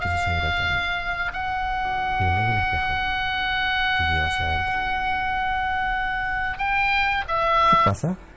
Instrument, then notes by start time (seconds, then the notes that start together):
oboe
0.00 F5
1.32 F#5
6.58 G5
7.27 E5